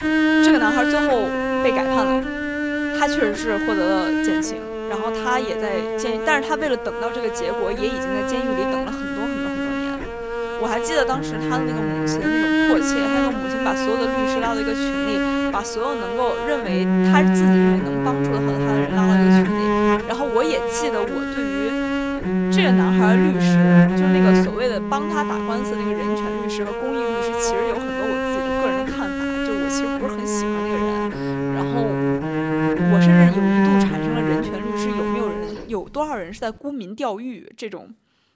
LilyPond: \new Staff \with { instrumentName = "cello" } { \time 4/4 \tempo 4 = 54 dis'8 d'8 c'4 d'4 dis'4 | a2 ais4 c'4 | cis'4 ais4 dis4 dis'8 cis'8 | c'4 cis'4 ais4 fis4 |
cis4 fis8 gis8 ais4 cis'4 | fis4 f8 fis8 gis2 | ais4 c'4 cis'4 gis4 | cis4 dis8 f8 g8 dis8 gis4 | }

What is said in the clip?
这个男孩最后被改判了。他确实是获得了减刑，然后他也在监，但是他为了等到这个结果，也已经在监狱里等了很多很多很多年。我还记得当时他的那个母亲的那种迫切，他那个母亲把所有的律师拉到一个群里，把所有能够认为他自己认为能帮助到他的人拉到一个群里。然后我也记得我对于这个男孩律师，就是那个所谓的帮他打官司那个人权律师和公益律师，其实有很多我自己的个人的看法，就是我其实不是很喜欢那个人，然后。我甚至有一度产生了人权律师有没有人有多少人是在沽名钓誉这种